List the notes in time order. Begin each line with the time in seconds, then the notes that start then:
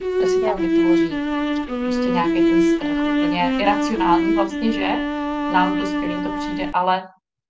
0.00 F#4
0.58 E4
1.10 D4
1.68 B3
2.23 E4
2.81 D4
3.39 C4
3.64 D4
3.96 E4
4.50 D4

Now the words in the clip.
že si tam vytvoří prostě nějaký ten strach úplně iracionální vlastně, že nám dospělým to přijde, ale